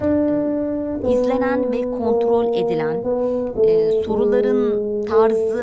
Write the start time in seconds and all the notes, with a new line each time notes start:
0.00 D4
1.02 B3
2.02 A#3
3.03 B3
3.55 A3
4.08 G#3
5.09 A3